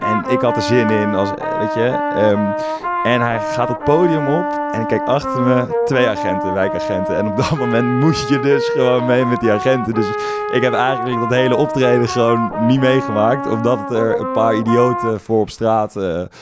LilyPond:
\new Staff \with { instrumentName = "trombone" } { \time 4/4 \tempo 4 = 127 f'8 c'8 d'2 dis'4 | d'4 dis'4 f'4 dis'4 | d'2. c'4 | ais8 c'8 d'4 dis'2 |
gis'2 ais'4 dis'8 f'8 | fis'4 gis'2 fis'8 f'8 | dis'4 gis'8 fis'8 f'8 dis'8 cis'4~ | cis'4. c'16 ais16 c'4 f'4 | }